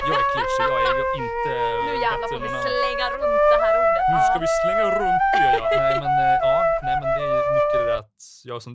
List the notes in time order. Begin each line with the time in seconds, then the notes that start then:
0.00 C#5
0.41 C5
1.17 A#4
2.39 C#5
3.20 D5
3.59 E5
3.98 F#5
4.39 E5
4.99 F#5
5.19 G5
5.62 E5
6.02 F#5
6.40 E5
6.81 F#5
7.02 E5
7.18 D5